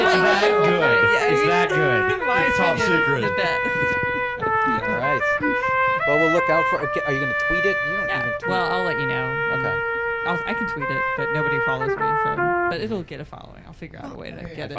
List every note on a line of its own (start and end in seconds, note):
0.01 0.41 F#4
0.41 0.81 G#4
0.81 1.20 A#4
1.20 1.69 G#4
1.69 2.19 F#4
2.19 2.78 B4
2.78 3.18 A#4
3.21 4.40 B4
4.40 4.80 A4
4.81 5.01 B4
5.02 5.19 C5
5.19 5.39 D5
5.41 5.61 B4
5.61 5.99 C5
5.99 6.37 E5
6.37 6.77 C5
6.81 8.41 D5
8.42 10.80 A#4
10.80 11.18 C5
11.18 11.78 A#4
11.79 11.87 A4
11.87 11.97 G4
11.99 12.37 A4
12.37 12.77 F4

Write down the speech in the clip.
It's that good. It's that good. In my It's top secret. The best. All right. Well, we'll look out for. Okay, are you going to tweet it? You don't Yeah. even tweet. Well, I'll let you know. Okay. I'll, I can tweet it, but nobody follows me, so but it'll get a following. I'll figure out a way to get it.